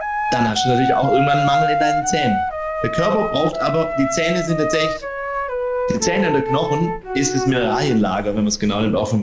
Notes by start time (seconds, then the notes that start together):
0.00 G#5
0.53 F#5
1.02 F5
2.01 F#5
2.50 D#5
3.51 E5
4.48 D#5
5.01 C#5
5.48 B4
6.00 A4
7.03 F#4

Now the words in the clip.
Dann hast du natürlich auch irgendwann einen Mangel in deinen Zähnen. Der Körper braucht aber, die Zähne sind tatsächlich, die Zähne und der Knochen ist das Mineralienlager, wenn man es genau nimmt, auch vom